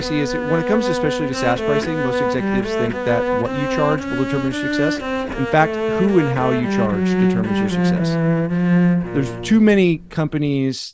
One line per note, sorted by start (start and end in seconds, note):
0.00 1.33 B3
1.33 1.56 C4
1.56 1.83 A3
1.85 2.38 B3
2.38 2.63 G3
2.63 2.90 A3
2.92 3.45 B3
3.45 3.98 C4
3.98 4.51 C#4
4.51 5.00 D4
5.00 5.27 C4
5.32 5.58 A#3
5.58 6.09 A3
6.09 6.35 A#3
6.38 6.63 A3
6.63 6.89 G3
6.91 7.44 F#3
7.46 7.70 G3
7.70 7.96 F3
7.98 8.49 E3
8.49 9.02 F3
9.03 9.56 A#2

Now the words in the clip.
see is when it comes especially to SaaS pricing, most executives think that what you charge will determine your success. In fact, who and how you charge determines your success. There's too many companies